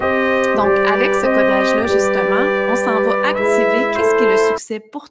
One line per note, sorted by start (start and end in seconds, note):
0.00 0.58 C4
0.00 3.37 G4
0.00 0.92 C5
0.00 0.61 D#5
0.62 1.21 G3
0.62 1.24 D5
0.93 1.21 B4
1.21 1.83 C4
1.21 1.82 C5
1.21 1.84 D#5
1.84 3.36 G3
1.84 3.96 B4
1.84 3.34 D5
3.34 3.97 G#3
3.34 4.58 E4
3.34 3.95 E5
3.95 4.58 A3
3.95 4.58 A4
3.95 4.56 C5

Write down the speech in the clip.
Donc, avec ce codage-là, justement, on s'en va activer qu'est-ce qui est le succès pour